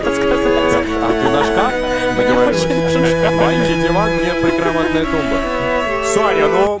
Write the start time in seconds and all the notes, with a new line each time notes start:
0.00 C#4 E4 G#4 C#5
0.42 B3
0.85 A3 C#5 F#5
1.68 B3 D#4 B4
2.51 E3 E4 G#5
4.20 E4
4.63 D#4
5.01 C#4 C#5 E5
5.43 B3
5.84 A3 G4
6.26 B4